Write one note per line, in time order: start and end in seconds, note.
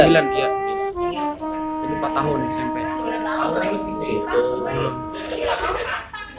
0.01 0.92 G4
0.92 1.12 F4
1.12 1.35 D4
1.36 5.45 D#4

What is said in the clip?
9 iya. Ini 4 tahun SMP Hmm.